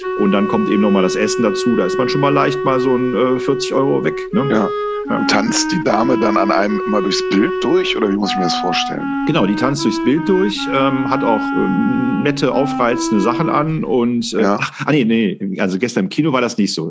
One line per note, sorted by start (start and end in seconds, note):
0.00 4.29 F#4
4.30 5.05 G#4
5.05 5.44 C#4
5.44 5.83 D#4
5.87 6.64 E4
6.65 8.19 F#4
8.19 8.95 B3
8.95 9.34 C#4
9.34 9.73 D#4
9.75 10.13 E4
10.13 10.52 D#4
10.54 12.47 C#4
12.47 12.86 C4
12.87 13.65 E4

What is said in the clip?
Und dann kommt eben nochmal das Essen dazu. Da ist man schon mal leicht mal so ein äh, 40 Euro weg. Ne? Ja. Ja. Und tanzt die Dame dann an einem immer durchs Bild durch oder wie muss ich mir das vorstellen? Genau, die tanzt durchs Bild durch, ähm, hat auch ähm, nette, aufreizende Sachen an und äh, ja. ach, ah, nee, nee, also gestern im Kino war das nicht so.